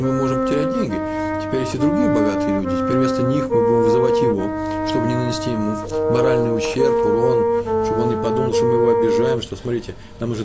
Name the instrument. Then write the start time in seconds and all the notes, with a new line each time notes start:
bassoon
0.00 C4
0.87 D#4
1.77 D4
2.63 C4
3.49 A#3
4.35 D#4
5.89 D#3
6.76 A#3
7.64 A3
8.50 A#3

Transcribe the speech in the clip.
мы можем потерять деньги. Теперь есть и другие богатые люди. Теперь вместо них мы будем вызывать его, чтобы не нанести ему моральный ущерб, урон, чтобы он не подумал, что мы его обижаем, что, смотрите, нам уже